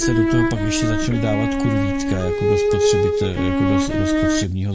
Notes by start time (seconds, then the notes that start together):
0.00 E4
0.55 D#4
1.11 C#4
2.19 G#4
3.35 C#4
3.88 D#4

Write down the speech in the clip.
se do toho pak ještě začnou dávat kurvítka jako do, jako do, do spotřebního